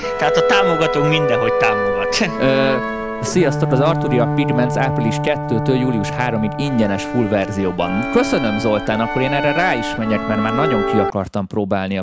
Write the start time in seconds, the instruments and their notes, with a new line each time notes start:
0.00 double bass G#3, trombone B3, flute B4, oboe E5
1.11 oboe D5
2.22 double bass A3, trombone E4, flute A4, oboe C#5
3.33 double bass D3, trombone D4, oboe F#5
6.67 double bass D4
7.78 double bass C#4, trombone E4, oboe G5
8.87 trombone D4, double bass D4, oboe F#5
9.99 double bass A3, trombone C#4, oboe E5
10.57 flute G4